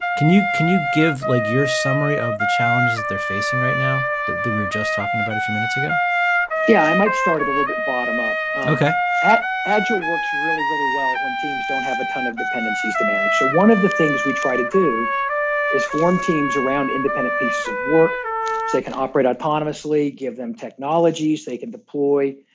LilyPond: \new Staff \with { instrumentName = "trumpet" } { \time 4/4 \tempo 4 = 102 f''2 dis''2 | f''4 d''2. | dis''8 f''8 fis''4 f''4 dis''4 | c''8 cis''8 dis''2 f''4 |
fis''4 gis''4 ais''4 g''4~ | g''4 fis''4 e''4 d''4~ | d''4 cis''4 d''4 cis''4~ | cis''4 d''4 b'4 a'4 | }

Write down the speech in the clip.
can you can you give like your summary of the challenges that they're facing right now that, that we were just talking about a few minutes ago? Yeah, I might start it a little bit bottom up. Um, okay. Agile works really, really well when teams don't have a ton of dependencies to manage. So one of the things we try to do is form teams around independent pieces of work so they can operate autonomously, give them technologies they can deploy,